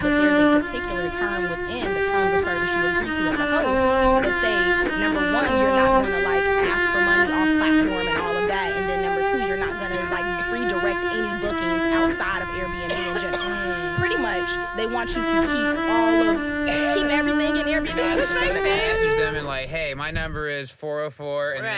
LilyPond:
\new Staff \with { instrumentName = "cello" } { \time 4/4 \tempo 4 = 99 d'4 f'2 g'4 | f'4 dis'8 d'8 c'4 f'4 | dis'8 d'8 c'4 g'4 f'4 | dis'4 ais'8 gis'8 g'2 |
f'2. e'4 | f'1~ | f'4 e'8 d'8 e'4 d'4~ | d'4. e'8 f'8 g'8 a'4 | }